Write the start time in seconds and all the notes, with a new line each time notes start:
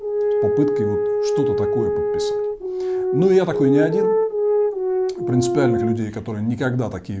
0.00 G#4
2.60 F#4
3.48 G#4
3.88 A4
4.29 G#4
4.71 F#4
5.15 F4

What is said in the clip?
с попыткой вот что-то такое подписать. Ну, и я такой не один, принципиальных людей, которые никогда такие